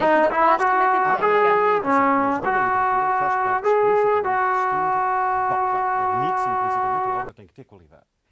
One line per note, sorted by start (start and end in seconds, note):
0.00 0.29 D#4
0.30 0.59 E4
0.59 1.19 F#4
1.21 1.82 G#4
1.82 2.42 C#4
2.45 3.63 F#4
3.63 4.23 G#4
4.24 7.27 F#4